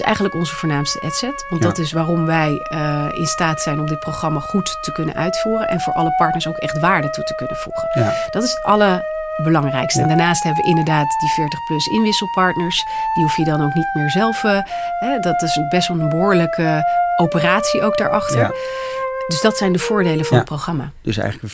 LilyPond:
\new Staff \with { instrumentName = "flute" } { \time 4/4 \tempo 4 = 94 cis''2. dis''4~ | dis''1 | e''4 fis''4 dis''2 | e''4 dis''2 e''8 fis''8 |
gis''4 a''4 ais''2 | a''4 g''2 f''4~ | f''4 e''4 f''4 d''4~ | d''4 c''2 ais'4 | }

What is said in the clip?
eigenlijk onze voornaamste asset. Want ja. dat is waarom wij in staat zijn om dit programma goed te kunnen uitvoeren en voor alle partners ook echt waarde toe te kunnen voegen. Ja. Dat is het allerbelangrijkste. Ja. En daarnaast hebben we inderdaad die 40 plus inwisselpartners. Die hoef je dan ook niet meer zelf. Hè, dat is best wel een behoorlijke operatie ook daarachter. Dus dat zijn de voordelen van ja, het programma. Dus eigenlijk